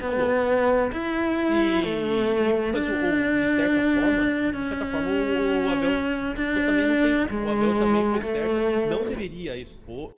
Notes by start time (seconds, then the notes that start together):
0.00 B3
0.92 E4
1.83 A3
2.73 D4
4.53 C#4
6.36 D4
7.30 G#3
8.21 A3